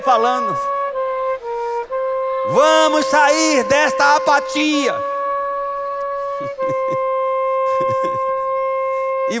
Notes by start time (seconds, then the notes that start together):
0.00 C#5
0.92 C5
1.39 A#4
1.89 C5
4.69 C#5
6.56 C5